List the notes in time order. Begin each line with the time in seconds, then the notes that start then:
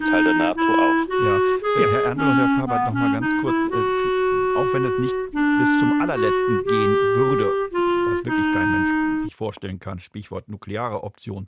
0.00 D#4
0.54 E4
1.07 F#4
1.60 G#4
2.14 C#4
2.64 B3
2.91 C#4
3.18 D#4
3.44 E4
3.69 F#4
5.32 D4
6.12 F#4
6.63 G4
7.70 F4
8.25 D#4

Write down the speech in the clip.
Teil der NATO auch. Ja, äh, ja. Herr Erndl und Herr Faber, nochmal ganz kurz, äh, auch wenn es nicht bis zum allerletzten gehen würde, was wirklich kein Mensch sich vorstellen kann, Stichwort nukleare Option